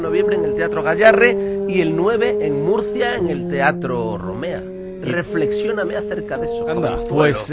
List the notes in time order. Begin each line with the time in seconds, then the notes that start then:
0.01 G#3
1.03 G3
2.11 G#3
3.17 F3
4.21 F#3
5.26 G#3
6.33 A#3